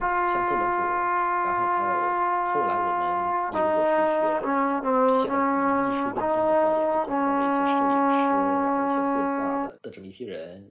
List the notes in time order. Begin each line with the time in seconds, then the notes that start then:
0.00 F4
3.53 D#4
4.42 C#4
4.82 C4
5.27 C#4
6.20 D#4
7.07 C#4